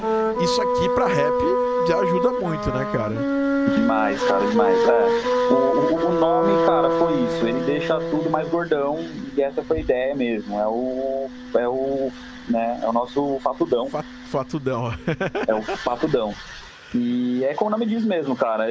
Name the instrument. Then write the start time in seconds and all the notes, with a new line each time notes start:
bassoon
0.00 A3
0.33 B3
2.43 G#3
3.12 C#4
4.17 B3
4.52 A#3
5.21 B3
5.94 E3
8.68 B3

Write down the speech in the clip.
Isso aqui pra rap já ajuda muito, né, cara? Demais, cara, demais. É. O, o, o, nome, cara, foi isso. Ele deixa tudo mais gordão e essa foi a ideia mesmo. É o. É o. Né, é o nosso fatudão. Fatudão. é o fatudão. E é como o nome diz mesmo, cara.